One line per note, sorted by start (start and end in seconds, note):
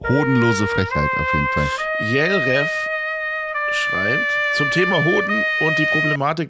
0.03 0.89 A#4
0.89 1.77 C5
1.77 3.54 D#5
3.54 5.28 D5
5.28 6.16 D#5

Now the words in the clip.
hodenlose Frechheit auf jeden Fall. Jelref schreibt zum Thema Hoden und die Problematik